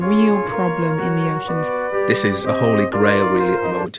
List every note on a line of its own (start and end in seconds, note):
0.00 0.48 C#4
0.00 0.97 F4
0.00 0.49 G#4
0.00 1.43 C#5
0.49 0.98 A#3
0.49 1.45 A#4
0.97 1.46 F#3
0.97 1.92 F#4
1.45 1.91 B3
1.45 2.42 B4
1.45 2.43 D5
1.91 2.40 G3
1.91 2.89 G4
2.42 2.91 C4
2.42 2.91 C5
2.42 2.91 D#5
2.91 3.14 D4
2.91 3.62 F4
2.91 3.86 A#4
2.91 3.39 D5
3.14 3.38 D#4
3.39 3.86 F4
3.39 3.86 C5
3.62 3.74 D#4
3.75 3.86 D4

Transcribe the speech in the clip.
real problem in the oceans. This is a holy grail, really, at the moment